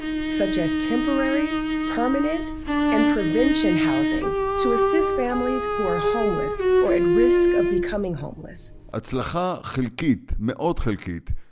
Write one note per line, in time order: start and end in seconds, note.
0.00 2.63 D#4
2.67 3.17 D4
3.17 4.21 D#4
4.21 5.26 G4
5.30 6.59 G#4
6.59 6.86 F#4
6.87 7.92 F4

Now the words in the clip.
such as temporary, permanent, and prevention housing to assist families who are homeless or at risk of becoming homeless. הצלחה חלקית, מאוד חלקית,